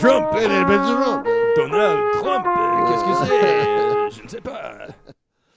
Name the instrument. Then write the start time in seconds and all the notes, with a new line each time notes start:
trombone
0.00 D#4
0.46 C#4
1.24 A#4
1.71 G#4
2.24 F#4
2.44 F4
3.27 G#4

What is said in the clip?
Trump. Le- le- le Trump. Donald Trump. euh, Qu'est-ce que c'est Euh, Je ne sais pas.